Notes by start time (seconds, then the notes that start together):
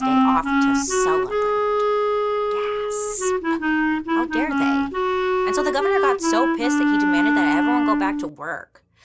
0.00 C4
0.42 C#4
0.87 F#4
1.27 G#4
3.18 F#4
3.41 E4
3.58 D#4
4.05 E4
4.27 D#4
4.46 C#4
4.91 F#4
5.77 G4
6.19 E4
6.58 D4